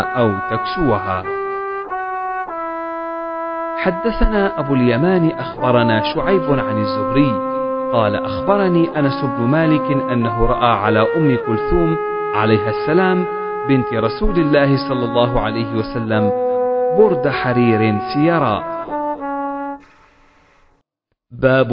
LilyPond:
\new Staff \with { instrumentName = "trombone" } { \time 4/4 \tempo 4 = 97 fis'2 g'4 fis'4 | e'1~ | e'4 d'4 c'2~ | c'2~ c'8 cis'4 c'8~ |
c'8 f'4 ais'4 gis'4.~ | gis'2. cis'4~ | cis'2 b2 | fis'2 e'8 d'8 cis'4 | }